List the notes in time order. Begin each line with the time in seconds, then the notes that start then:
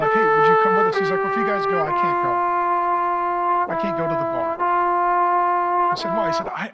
0.00 A4
0.93 G4
1.86 F4
3.68 E4
4.59 F4
5.98 E4